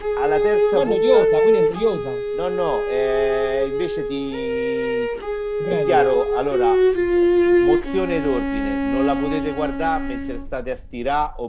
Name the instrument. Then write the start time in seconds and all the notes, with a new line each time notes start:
viola
0.00 G#4
0.86 A4
1.74 G#4
4.32 A#4
5.21 G#4
6.51 F#4
6.95 F4
7.83 C#4